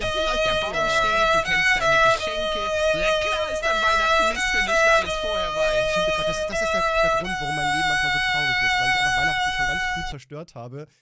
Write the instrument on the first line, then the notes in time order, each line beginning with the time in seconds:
violin
0.00 D#5
0.73 E5
1.45 F#5
1.80 E5
2.19 D#5
3.61 E5
4.35 F#5
4.67 E5
5.05 D#5
6.52 E5
7.24 F#5